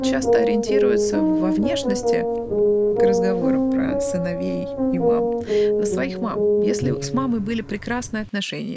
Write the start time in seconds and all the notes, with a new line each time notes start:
0.00 C4
0.24 A#3
0.66 G#3
1.13 D#4
1.62 C#4
1.83 B3
2.02 A#3
2.50 G#3
2.95 A#3
3.41 C4
3.88 C#4
4.77 C4
5.00 A#3
5.47 G#3
5.90 F#3
6.33 G#3
6.81 C#3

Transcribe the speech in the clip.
часто ориентируются во внешности к разговору про сыновей и мам, на своих мам. Если с мамой были прекрасные отношения,